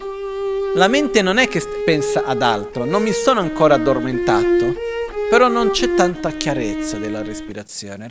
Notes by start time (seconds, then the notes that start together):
0.00 G4
1.35 G#4
2.73 A#4
3.41 D#4
4.11 F4
4.75 A#4
5.11 G#4
5.46 G4
5.79 F4
6.13 D#4